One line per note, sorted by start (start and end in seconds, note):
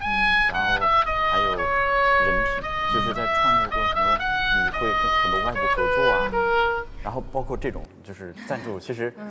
0.00 0.53 G#5
0.53 0.80 F#5
0.80 1.05 E5
1.05 1.57 D#5
1.57 2.62 C#5
2.62 3.14 D#5
3.14 3.67 E5
3.70 3.95 D#5
3.95 4.19 E5
4.19 4.71 F#5
4.72 5.51 D#5
5.54 5.77 C#5
5.77 6.29 B4
6.32 6.85 A#4